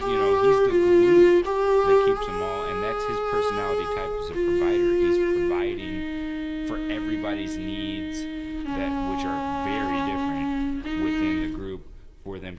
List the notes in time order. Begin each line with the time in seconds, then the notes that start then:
0.00 G4
0.69 F4
1.45 G4
2.15 G#4
4.34 F4
5.77 D#4
8.65 C#4
10.85 D#4